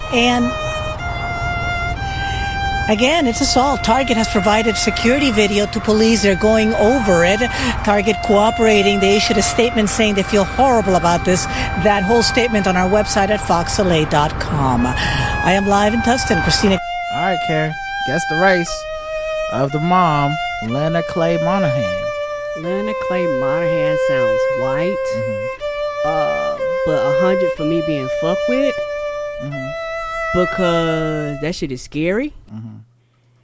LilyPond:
\new Staff \with { instrumentName = "violin" } { \time 4/4 \tempo 4 = 61 dis''4 f''4 g''4 f''4~ | f''2 g''2 | f''2 g''2~ | g''2. gis''4 |
g''4 f''4 g''4 dis''4 | f''4 d''2 c''4~ | c''2 d''4 c''4 | d''2 e''2 | }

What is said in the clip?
And Again, it's assault. Target has provided security video to police. They're going over it. Target cooperating. They issued a statement saying they feel horrible about this. That whole statement on our website at foxla.com. I am live in Tustin. Christina. All right, Karen. Guess the race of the mom, Lena Clay Monahan. Lana Clay Monahan sounds white, uh, but a hundred for me being fucked with because that shit is scary.